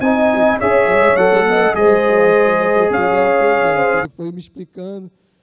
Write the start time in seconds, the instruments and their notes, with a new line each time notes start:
0.00 tuba C4, trombone D#4, horn D#5, trumpet G#5
0.58 tuba C#4, trombone G#4, horn C#5, trumpet E5
1.16 tuba F#3, trombone A4, trumpet F#5
1.48 horn D#5
1.74 tuba G#3, trombone G#4, horn C5, trumpet D#5
2.90 tuba C#4, horn C#5, trumpet F5
3.76 horn C5